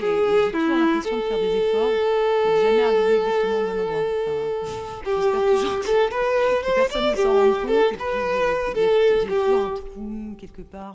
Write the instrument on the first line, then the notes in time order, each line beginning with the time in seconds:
violin
0.00 G#4
0.53 E4
1.04 A4
5.04 G4
5.86 A4
6.11 B4
6.63 C5
6.90 D5
7.16 G4
7.67 A4
7.99 B4
8.74 A4
9.29 G4